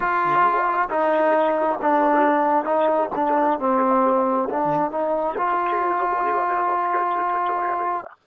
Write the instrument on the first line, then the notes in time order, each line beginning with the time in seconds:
trombone
0.00 F4
0.89 D#4
1.81 D4
2.64 D#4
3.15 D4
3.59 C4
4.49 D4
4.91 D#4
5.37 F4